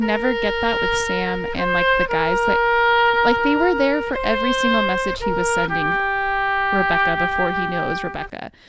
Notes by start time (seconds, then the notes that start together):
0.01 A#4
1.57 C5
2.09 A#4
4.13 C5
5.20 A#4
5.68 G4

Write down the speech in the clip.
never get that with Sam and like the guys that like they were there for every single message he was sending Rebecca before he knew it was Rebecca.